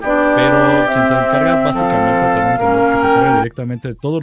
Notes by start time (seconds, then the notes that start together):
0.00 B3 D4 G4 D5
0.86 C4 E5
1.73 F3 A4 F5
2.57 A#3 C#4 A#4
3.01 G5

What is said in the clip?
Pero quien se encarga básicamente, o te a entender que se encarga directamente de todos